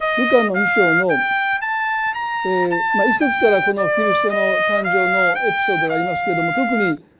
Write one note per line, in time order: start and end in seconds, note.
0.00 0.53 D#5
0.54 1.07 F5
1.08 1.61 G5
1.61 2.14 A5
2.14 2.67 A#5
2.70 3.19 A5
3.19 3.73 G5
3.76 4.29 D5
4.29 4.83 D#5
4.84 5.35 F5
5.35 5.88 G5
5.89 6.96 F5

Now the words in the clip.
ルカの2章の、えまあ、一節からこのキリストの誕生のエピソードがありますけれども特に